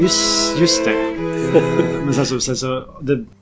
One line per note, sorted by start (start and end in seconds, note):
0.00 0.57 G#3
0.00 2.31 E4
0.00 0.85 B4
0.00 0.54 E5
0.54 1.15 A3
0.54 1.12 C5
0.85 1.14 A4
1.16 2.32 E3
1.16 2.31 G#4
1.16 2.33 B4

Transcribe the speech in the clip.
just, just det. Eh, men sen så, sen så det,